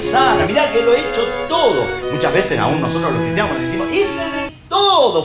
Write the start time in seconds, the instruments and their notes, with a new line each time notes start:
0.00 cello C#3, viola F4, violin G#4 C#5
0.48 cello C#4, viola G#4, violin C#5 F5
1.00 cello B3
1.48 cello A#3, viola F#4, violin F#5
2.00 cello B3, violin B4 D#5
2.48 cello E3, viola E4, violin G#5
3.48 cello E4
3.99 cello C#4, violin C#5 A5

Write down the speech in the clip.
sana. Mirá que lo he hecho todo. Muchas veces aún nosotros los cristianos decimos, hice de todo.